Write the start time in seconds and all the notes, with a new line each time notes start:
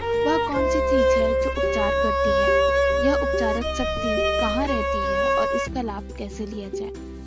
0.00 A#4
0.52 C5
1.55 C#5
3.61 D#5
4.66 C#5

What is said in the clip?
वह कौन सी चीज़ है जो उपचार करती है? यह उपचारक शक्ति कहाँ रहती है और इसका लाभ कैसे लिया जाए?